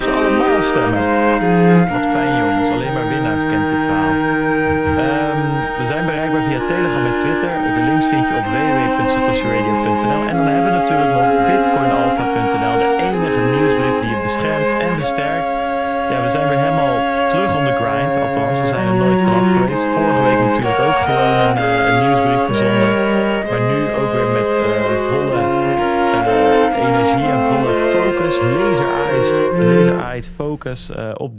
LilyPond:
<<
  \new Staff \with { instrumentName = "flute" } { \time 4/4 \tempo 4 = 64 dis''4 f''2 g''4~ | g''2. gis''4 | g''2 gis''4 f''4~ | f''4 fis''4 gis''2 |
f''1 | ais''4 gis''4 fis''4 f''4 | dis''2. f''4~ | f''4. dis''8 cis''4 c''4 | }
  \new Staff \with { instrumentName = "violin" } { \time 4/4 g'4 c''8 gis'8 ais'2~ | ais'1~ | ais'4 c''2 gis'4~ | gis'4 ais'4 gis'4 c''4 |
cis''1~ | cis''4 c''4 cis''8 dis''8 f''8 cis''8~ | cis''4 c''2~ c''8 ais'8 | a'8 ais'8 c''4. ais'4 a'8 | }
  \new Staff \with { instrumentName = "clarinet" } { \time 4/4 dis'2 d'4 dis'4~ | dis'2. f'4 | dis'2. cis'4~ | cis'2 dis'4 gis'4~ |
gis'1 | fis'8 f'8 dis'4 ais'4 gis'4 | ais'4 gis'4. fis'8 f'4 | dis'8 cis'8 c'8 f'4. fis'8 f'8 | }
  \new Staff \with { instrumentName = "cello" } { \time 4/4 c'8 ais8 gis8 f8 ais4 dis4~ | dis2 dis'4 d'4 | dis'4 c'4 gis4 cis'4 | c'4 ais4 c'4 gis4 |
cis'2. cis4 | fis4 gis4 ais8 c'8 cis'4 | g4 gis2 cis8 cis'8 | c'8 ais8 a4 ais4 dis8 f8 | }
>>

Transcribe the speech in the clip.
ze allemaal stemmen. Wat fijn jongens. Alleen maar winnaars kent dit verhaal. Ehm, we zijn bereikbaar via Telegram en Twitter. De links vind je op www.satoshiradio.nl. En dan hebben we natuurlijk nog bitcoinalpha.nl. De enige nieuwsbrief die je beschermt en versterkt. Ja, we zijn weer helemaal terug on the grind. Althans, we zijn er nooit vanaf geweest. Vorige week natuurlijk ook gewoon een, eh, een nieuwsbrief verzonden. Maar nu ook weer met eh, volle eh, energie en volle focus, laser-eyed, focus op